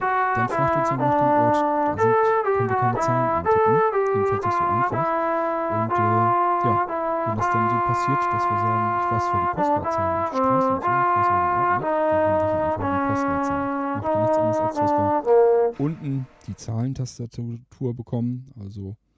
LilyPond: \new Staff \with { instrumentName = "trombone" } { \time 4/4 \tempo 4 = 122 fis'4 e'4 d'2 | a'4 g'8 fis'8 e'4 a'4 | g'4 f'4 e'2 | f'2 e'4 f'4~ |
f'2.~ f'8 d'8 | e'4 c'4 f'2 | dis'2 cis'2~ | cis'8 dis'4. d'4 ais4 | }